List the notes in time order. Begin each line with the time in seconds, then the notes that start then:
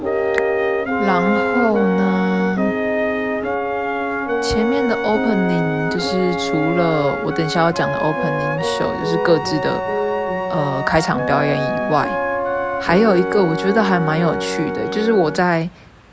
0.00 A#3 C#4 G4 D#5
0.85 C4 G#4 F5
1.70 A#3 C#4 A#4 F#5
2.55 C4 D#4 G#4 D#5
3.42 C#4 F5
4.26 A#3 A#4 F#5
5.11 C4 D#4 G#4
5.97 C#4 F5
7.29 F#5
7.71 F4 C#5 G#5
8.16 B3
8.57 A#3 F#4 A#5
8.99 G#3 B4
9.43 F#3 C#5
9.86 G#3
10.27 F#3
10.69 D#5
10.89 F5
11.12 B3 D#5 G#5
11.98 C#4 F4 C#5
12.43 F#5
12.84 F#3 C#4 A#4